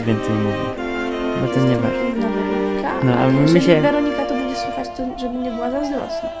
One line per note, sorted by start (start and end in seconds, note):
0.00 0.76 C4
0.00 0.71 D#4
0.00 0.76 G4
0.00 0.75 D#5
0.74 1.44 A3
0.74 1.45 C4
0.74 2.15 F4
0.74 1.10 F5
1.10 1.45 D#5
1.44 2.14 A#3
1.44 1.80 A#3
1.44 1.80 D5
1.80 2.16 C4
1.80 2.14 C5
2.14 2.87 G3
2.14 2.87 D4
2.14 2.85 G4
2.14 2.85 A#4
2.85 3.57 A3
2.85 3.56 C4
2.85 4.97 F4
2.85 3.57 C5
3.56 4.98 A#3
3.56 4.99 A#3
3.56 4.98 D5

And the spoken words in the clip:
więcej mówił, bo to Jestem nie ważne. inna Weronika, No, ale my jeżeli się- Weronika to będzie słuchać, to żeby nie była zazdrosna.